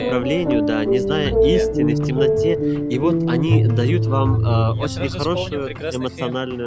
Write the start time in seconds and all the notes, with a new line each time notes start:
0.00 B3
0.21 C#4
0.45 D4
0.85 G3
1.31 A3
1.72 D3
2.15 A3
2.58 D3
3.02 E3
3.47 A2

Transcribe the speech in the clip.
направлению, да, не зная Нет. истины в темноте, и вот они дают вам э, Я очень хорошую прекрасный фильм эмоциональную